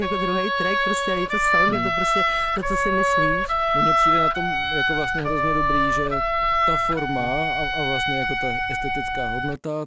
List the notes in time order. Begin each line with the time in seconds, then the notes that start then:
0.00 C#5
1.29 D5
1.72 E5
2.61 C#5
3.48 E5
4.34 F#5
5.24 D5
6.10 E5
6.96 F#5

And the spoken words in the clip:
jako druhý track, prostě není to song, hmm. je to hmm. prostě to, co si myslíš. No mně přijde na tom jako vlastně hrozně dobrý, že ta forma a, a vlastně jako ta estetická hodnota